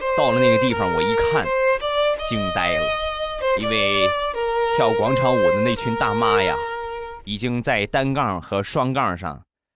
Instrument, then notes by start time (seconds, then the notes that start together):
violin
0.00 C5
0.70 A#4
1.43 C5
1.80 D5
2.18 D#5
3.41 C5
3.61 D5
4.34 A#4
5.04 C5
5.75 A#4